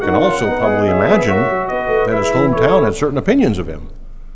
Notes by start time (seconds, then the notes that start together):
0.00 D#4 F#4 A#4 F#5
0.21 C#4 F4
0.43 B3 D#4 D#5
0.63 G#4
0.86 C#4 E5
1.06 B3 C#5
1.17 B4
1.28 A#3 F#4 C#5
1.49 F#3
1.67 B3 B4 D#5
1.87 A3
2.09 G#3 E4 E5
2.32 E3
2.51 A3 C#5
2.69 A4